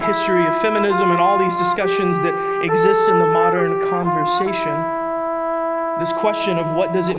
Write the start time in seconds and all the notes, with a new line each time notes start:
0.00 E4
0.89 F4
1.80 G4
2.67 A4
3.57 G4
4.04 F4
4.45 E4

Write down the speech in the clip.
history of feminism and all these discussions that exist in the modern conversation. This question of what does it